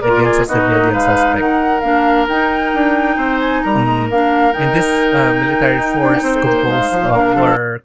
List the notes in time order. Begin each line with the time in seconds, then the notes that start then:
0.00 A#3 F4 A#4 D5
0.23 G#4
0.46 B3 D#4 F#4 D#5
0.69 A#3
0.92 G#3 B4 F5
1.36 D#3 A#4 F#5
1.80 A#3 D4 F5
2.28 D#4 G5
2.73 D4
3.16 C4 C5
3.40 G#5
3.62 G3 A#4 A#5
3.85 G#3
4.10 A#3 D4 F5
4.52 D#3 D#4 G5
5.76 D#4
6.02 D4
6.22 C4 C5
6.44 A#3
6.66 G#3 F5
6.91 F3
7.12 A#3 D4 A#4
7.35 F3 A4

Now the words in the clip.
against a civilian suspect um, and this uh, military force composed uh, were